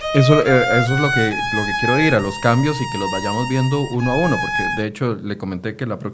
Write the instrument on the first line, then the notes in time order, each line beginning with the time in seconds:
violin
0.00 D#5
0.45 F5
0.87 F#5
1.31 G#5
2.18 A#5
3.99 G#5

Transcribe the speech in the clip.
Eso, eh, eso es lo que, lo que quiero ir, a los cambios y que los vayamos viendo uno a uno, porque de hecho le comenté que la